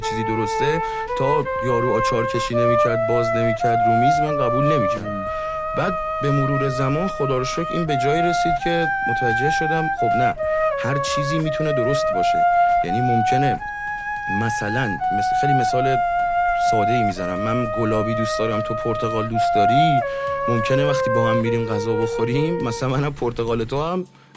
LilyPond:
\new Staff \with { instrumentName = "flute" } { \time 4/4 \tempo 4 = 84 a'4. b'8 c''4. d''8 | e''4 f''4 d''4 dis''4~ | dis''2. f''4 | g''2 f''8 dis''8 cis''4 |
dis''4 f''4 fis''4 gis''4~ | gis''4 fis''4 f''2 | dis''2. f''4 | cis''4 c''4 ais'2 | }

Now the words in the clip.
چیزی درسته تا یارو آچار کشی نمی‌کرد باز نمی‌کرد رو میز من قبول نمی‌کردم. بعد به مرور زمان خدا رو شکر این به جایی رسید که متوجه شدم خب نه هر چیزی می‌تونه درست باشه. یعنی ممکنه مثلا مثل خیلی مثال ساده ای می‌زنم. من گلابی دوست دارم تو پرتقال دوست داری؟ ممکنه وقتی با هم میریم غذا بخوریم مثلا منم پرتقال تو هم